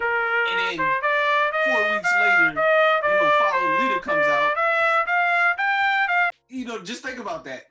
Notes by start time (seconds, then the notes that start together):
0.00 A#4
0.77 C5
1.01 D5
1.51 D#5
2.03 F5
2.55 D#5
3.02 D5
3.52 C5
4.07 D5
4.55 E5
5.06 F5
5.57 G5
6.08 F5